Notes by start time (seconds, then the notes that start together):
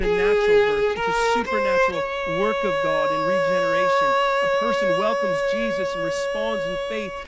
0.02 G#4
0.95 A#4
1.45 C5
1.93 C#5